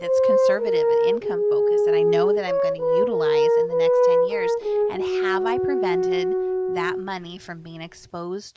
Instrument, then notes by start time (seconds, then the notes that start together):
horn
0.00 C5
0.57 A#4
1.21 G#4
2.44 C#5
2.78 B4
3.09 A#4
3.68 B4
4.30 A#4
4.61 G#4
4.94 F#4